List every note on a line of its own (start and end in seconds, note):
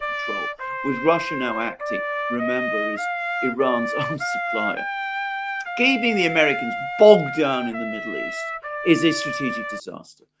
0.00 0.57 D5
0.59 1.77 C5
1.79 2.38 D5
2.38 2.96 D#5
2.96 3.56 F5
3.58 4.18 D5
4.19 4.76 F5
4.76 5.65 G5
5.65 7.42 F5
7.42 7.72 G5
7.72 8.61 E5
8.62 9.80 D5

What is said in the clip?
control, with Russia now acting, remember, as Iran's arms supplier, keeping the Americans bogged down in the Middle East is a strategic disaster.